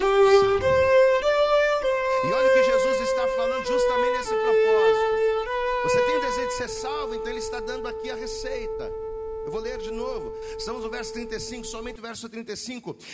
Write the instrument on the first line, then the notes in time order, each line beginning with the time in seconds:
violin
0.00 G4
0.61 C5
1.21 D5
1.82 C5
3.64 B4
4.24 A4
5.45 B4
6.66 A4